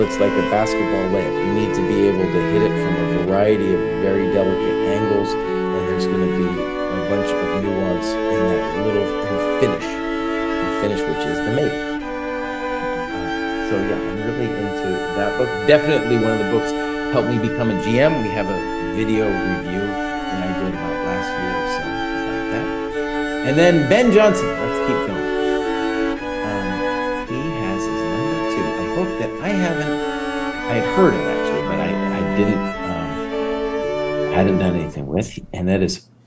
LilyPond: <<
  \new Staff \with { instrumentName = "violin" } { \time 4/4 \tempo 4 = 55 c''4 b'2 a'4~ | a'2 d''4 cis''4 | d''4 e''4 fis''4 g''4~ | g''4 fis''2. |
a''4. g''8 fis''4 g''4~ | g''4 fis''4 e''4 fis''4 | gis''4 a''2 fis''4~ | fis''4 e''4. d''4. | }
  \new Staff \with { instrumentName = "violin" } { \time 4/4 b'8 a'4. gis'4 e'4~ | e'4 fis'4. gis'8 a'4~ | a'8 gis'8 a'2 b'4 | a'1~ |
a'2. b'4 | a'2 cis''8 b'8 a'4 | b'4 cis''2 a'4 | b'2 a'2 | }
  \new Staff \with { instrumentName = "viola" } { \time 4/4 c'8 e'8 f'4 e'8 d'8 cis'4~ | cis'2 d'4 e'4 | d'4 e'4 d'2 | e'4 d'2.~ |
d'4 e'4 d'2 | e'4 d'4 a'8 gis'8 fis'8 e'8 | d'4 e'2 d'4~ | d'2 cis'4 fis'4 | }
  \new Staff \with { instrumentName = "cello" } { \time 4/4 a4 d4 e4 a,4~ | a,4 fis4 b4 a4 | b4 cis'4 d'4 b4 | cis'4 d'2.~ |
d'4 cis'4 d'8 cis'8 b4 | cis'4 d'4 cis'4 d'8 cis'8 | b4 a2 d'8 cis'8 | b8 a8 g4 a4 d4 | }
>>